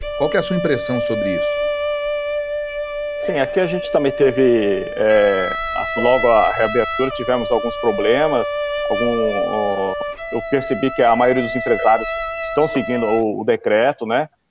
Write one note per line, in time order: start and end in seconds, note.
0.02 5.08 D5
5.08 7.10 E5
7.10 10.15 D5
10.17 13.22 E5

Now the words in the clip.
Qual é a sua impressão sobre isso? Sim, aqui a gente também teve, é, logo a reabertura, tivemos alguns problemas, algum, eu percebi que a maioria dos empresários estão seguindo o, o decreto, né?